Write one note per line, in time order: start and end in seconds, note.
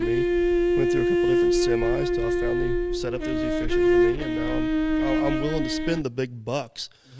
0.00 3.20 F4
3.20 3.66 D#4
3.69 4.15 F4
4.20 6.01 D#4